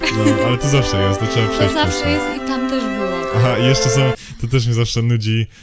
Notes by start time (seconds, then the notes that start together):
0.00 C4 E4 G4 C5
0.59 B3 D4 D5
1.19 A3 C4 E5
1.75 B3 D4 F5
2.35 C4 E5
2.98 G4 C5
3.28 B3
3.56 A3 A4 F5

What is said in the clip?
No, ale to zawsze jest, to trzeba To przejść przez zawsze to. jest i tam też było, tak. Aha, i jeszcze są, to też mnie zawsze nudzi,